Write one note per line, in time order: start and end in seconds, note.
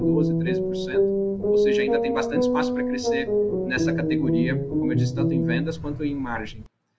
0.00 0.45 E3
0.45 0.92 F#3
0.92 1.40 G3
1.42 1.87 G#3
1.87 2.34 A#3
2.34 3.03 B3
3.03 3.26 A#3
3.26 3.50 G#3
3.51 3.74 F#3
3.76 3.99 E3
3.99 4.22 D#3
4.24 4.46 E3
4.46 4.70 C#3
4.71 4.93 D#3
4.93 5.16 B2
5.16 5.63 E3